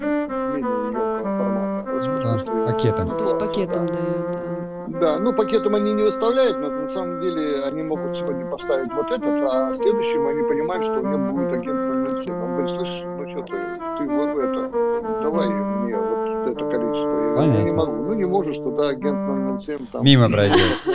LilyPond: \new Staff \with { instrumentName = "bassoon" } { \time 4/4 \tempo 4 = 98 d'8 c'8 b8 a8 g4 c'4 | a4 e4 f2 | c'1~ | c'4 f4 f'8 e'8 d'8 c'8 |
ais4. a8 g8 f8 c'4 | f2 f'8 e'8 d'8 c'8 | ais8 a8 g4 a4 d4~ | d2. g4 | }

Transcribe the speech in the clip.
менее емкого формата. В Ну см- да, смысле, пакетом. Ну, то есть класса, пакетом да. дает, да. Да, ну пакетом они не выставляют, но на самом деле они могут сегодня поставить вот этот, а в следующем они понимают, что у него будет агент 007. Он говорит, слышь, ну что ты, ты в, в это, давай мне вот это количество. Я говорю, я не Понятно. могу. Ну не можешь, тогда агент 007 там... Мимо пройдет.